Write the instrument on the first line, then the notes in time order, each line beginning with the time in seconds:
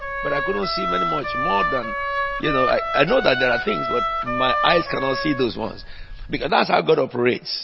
oboe
0.00 C#5
0.61 E5
1.22 D5
1.81 C#5
2.42 D5
2.75 E5
3.06 F#5
3.66 E5
4.25 D5
4.85 C#5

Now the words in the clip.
But I couldn't see many much more than, you know, I, I know that there are things, but my eyes cannot see those ones. Because that's how God operates.